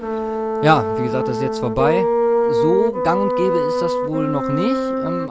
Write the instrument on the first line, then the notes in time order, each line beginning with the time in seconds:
bassoon
0.00 A3
1.76 A#3
2.91 B3
4.11 C4